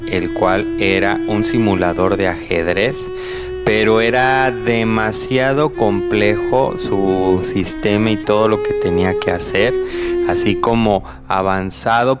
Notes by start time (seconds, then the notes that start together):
0.00 E4
2.49 F#4
5.74 F4
6.59 F#4
7.63 D#4
8.23 G#4
9.47 F#4
9.91 F4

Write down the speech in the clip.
el cual era un simulador de ajedrez, pero era demasiado complejo su sistema y todo lo que tenía que hacer, así como avanzado